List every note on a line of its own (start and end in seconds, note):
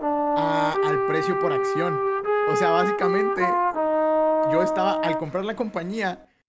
0.00 0.73 D4
0.73 2.23 G4
2.24 2.99 G#4
2.99 3.36 G4
3.39 3.74 F4
3.74 5.24 D#4